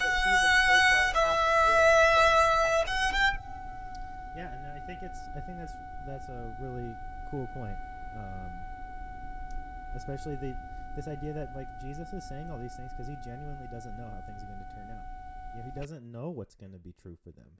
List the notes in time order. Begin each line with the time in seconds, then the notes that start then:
0.00 F#5
1.14 E5
2.86 F#5
3.12 G5
3.36 F#5